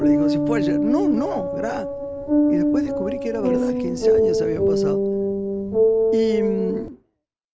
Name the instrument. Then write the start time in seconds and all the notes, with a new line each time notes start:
tuba
0.00 D4
1.12 C#4
2.27 D4
2.85 C#4
3.42 B3
4.00 A3
4.56 G3
5.71 A3